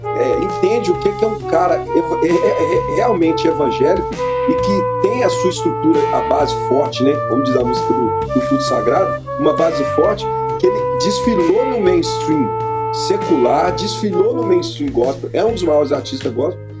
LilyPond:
\new Staff \with { instrumentName = "saxophone" } { \time 4/4 \tempo 4 = 130 gis'2. fis'4 | ais'4 b'2 a'4~ | a'4 b'2. | a'2. d''4~ |
d''8 a'4. d''2 | cis''4 d''4 a'4 b'4~ | b'4 a'8 gis'8 a'2~ | a'2~ a'8 gis'8 e'4 | }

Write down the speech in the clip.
é, entende o que que é um cara ev- é- é- é realmente evangélico e que tem a sua estrutura, a base forte, né? Como diz a música do, do Fruto Sagrado, uma base forte que ele desfilou no mainstream secular, desfilou no mainstream gospel, é um dos maiores artistas gospel